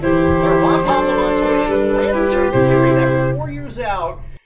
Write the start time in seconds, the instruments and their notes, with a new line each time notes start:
0.00 tuba E3, viola E4, violin G4, flute C5
0.84 tuba F#3, viola D4, violin A4
1.66 tuba G3, flute B4
2.11 viola E4, violin G4
2.30 viola F4
2.52 tuba C3, viola E4, flute C5